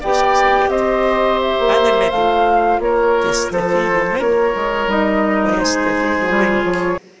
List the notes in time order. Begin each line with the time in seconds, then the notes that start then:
0.00 B3 G4 D5 G5
0.68 C4 C5 D#5
1.41 E5
1.59 A#3
2.10 A3 F4 F5
2.79 A#3 A#4 C#5
3.50 F3 A4 C5
4.18 A#3 A#4 C#5
4.55 G#3
4.87 G3 D#4 D#5
5.59 G#3 G#4 C5
6.28 G3 F4
6.64 F3 C#5